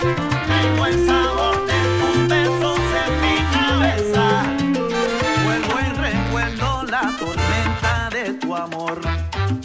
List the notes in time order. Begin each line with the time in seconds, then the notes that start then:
0.00 F4
0.16 D4
0.41 D#4
0.84 F4
1.29 G4
1.71 F4
3.03 D#4
3.47 C#4
3.93 G#3
4.38 C#4
4.78 A#3
5.21 D#4
5.63 C#4